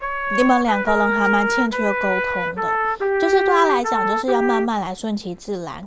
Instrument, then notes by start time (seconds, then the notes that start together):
trumpet
0.00 C#5
0.67 B4
0.86 A#4
1.71 B4
2.56 A4
3.00 G4
3.83 A4
4.28 G4